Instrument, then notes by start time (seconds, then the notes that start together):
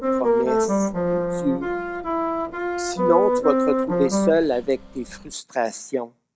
bassoon
0.00 C4
0.23 A#3
0.45 A3
0.67 G3
0.93 F3
1.60 F4
2.03 E4
2.52 F4
2.96 B3
3.42 C4
3.88 F3
4.09 G3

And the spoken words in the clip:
promesses de Dieu. Sinon, tu vas te retrouver seul avec tes frustrations,